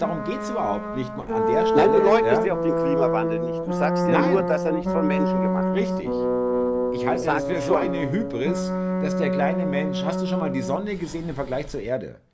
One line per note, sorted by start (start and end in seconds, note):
0.00 1.20 G#3
1.27 2.47 A3
2.48 3.65 E3
3.65 4.83 F3
4.83 6.02 F#3
6.02 7.22 B2
7.25 8.43 C#3
8.43 10.83 F#3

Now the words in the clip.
Darum geht es überhaupt nicht an der Stelle. Nein, du leugnest ja, ja auch den Klimawandel nicht. Du sagst ja Nein. nur, dass er nicht von Menschen gemacht ist. Richtig. Ich halte das, das für so eine Hybris, dass der kleine Mensch, hast du schon mal die Sonne gesehen im Vergleich zur Erde?